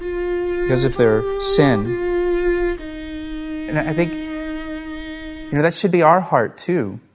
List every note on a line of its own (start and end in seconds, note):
0.00 0.92 F4
0.94 1.85 G4
1.85 2.77 F4
2.77 5.54 D#4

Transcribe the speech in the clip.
because of their sin. And I think, you know, that should be our heart too